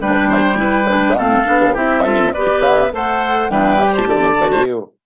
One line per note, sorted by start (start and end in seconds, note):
0.00 1.16 G3
0.00 0.54 D4
0.00 0.28 B4
0.00 1.17 G5
0.28 0.58 C5
0.54 0.84 E4
0.54 1.17 B4
0.87 1.16 D4
1.16 1.45 A3
1.16 1.44 C4
1.16 1.73 A4
1.16 1.75 F5
1.44 1.76 B3
1.44 1.73 D4
1.73 2.34 C4
1.73 2.03 E4
1.73 2.03 G4
1.73 2.33 E5
2.03 2.33 F4
2.03 2.32 A4
2.33 2.93 B3
2.33 2.91 G4
2.33 2.92 B4
2.33 2.62 D5
2.63 2.92 E5
2.91 3.49 A3
2.91 3.49 A4
2.91 3.51 C5
2.91 3.50 F#5
3.49 4.05 G3
3.49 3.77 D4
3.49 3.92 B4
3.49 3.94 G5
3.77 4.36 G4
3.92 4.07 C5
3.92 4.66 A5
4.05 4.63 D3
4.05 4.51 D5
4.38 4.66 F#4
4.51 4.66 C5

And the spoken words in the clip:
можно найти эти данные, что помимо Китая а, Северную Корею